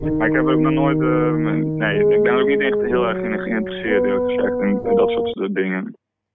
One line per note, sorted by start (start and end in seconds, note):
0.01 1.90 D#3
1.90 2.87 G#3
2.90 3.87 F#3
3.87 4.83 B3
4.85 5.33 A#3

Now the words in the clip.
Maar ik heb er ook nog nooit, eh, nee, ik ben er ook niet echt heel erg in geïnteresseerd, eerlijk gezegd, in dat soort dingen.